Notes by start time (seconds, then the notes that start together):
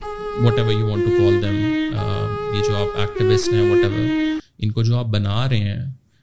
0.01 G#4
0.94 F4
1.44 D#4
1.96 G#4
3.15 F#4
3.44 F4
3.90 D#4